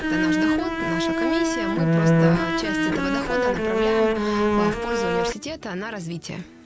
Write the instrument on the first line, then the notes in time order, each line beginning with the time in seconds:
cello
0.00 D#4
0.59 E4
1.76 E3
2.37 E4
2.64 D#4
2.95 C#4
3.26 B3
3.57 A3
4.16 G#3
4.73 A#3